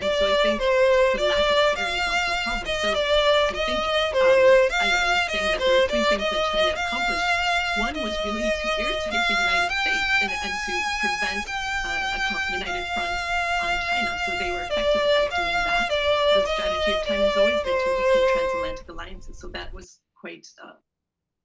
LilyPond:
\new Staff \with { instrumentName = "violin" } { \time 4/4 \tempo 4 = 102 d''4 c''4 d''4 f''4~ | f''8 dis''8 d''4 dis''4 c''4 | f''4 dis''8 c''8 d''8 dis''4 f''8~ | f''4. dis''2 f''8~ |
f''8 g''4 gis''2 g''8~ | g''4. f''2~ f''8~ | f''4 d''4 f''4 d''4 | dis''4 d''4 c''2 | }